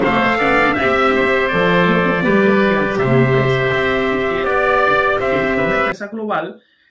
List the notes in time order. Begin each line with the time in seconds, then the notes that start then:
0.00 A3 A4 C5 F5
0.37 B3 D5
0.73 E5
0.79 C4 G4
1.15 C5
1.48 F3 A4 D5
2.23 G3 G4 B4
2.97 C3 C5 E5
3.73 C4
4.44 B3 D5
5.19 C4 C5 E5
5.56 B4